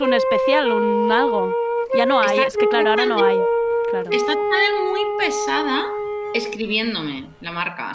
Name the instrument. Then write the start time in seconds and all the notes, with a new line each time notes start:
saxophone
0.00 C5
0.62 A#4
1.89 C5
2.53 G#4
3.15 A#4
4.07 G#4